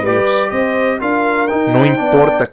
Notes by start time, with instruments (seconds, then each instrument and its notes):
0.00 tuba G3, horn B4, trumpet D5
0.06 trombone G4
0.49 tuba C4, horn C5, trumpet D#5
0.99 tuba D4, trombone F4, horn A#4, trumpet F5
1.47 trombone D#4, tuba D#4, trumpet G5
1.77 horn C5
1.96 tuba B3, trombone D4, horn D5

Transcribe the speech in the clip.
Dios. No importa